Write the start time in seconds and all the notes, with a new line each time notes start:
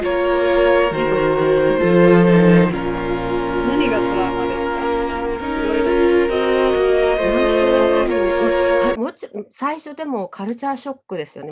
0.00 A#3 F4 A#4 C#5
0.91 D#3 F#4 C5
1.78 F3 F4 A4
2.28 D#4
2.70 A#2 C#4 F4 A#4
4.51 A#3
5.39 C#4 D#4 A#4
5.85 F4
6.29 C4 F#4 D#5
6.74 A#3
7.17 A3 F4 C5
8.06 A#3 A#4 C#5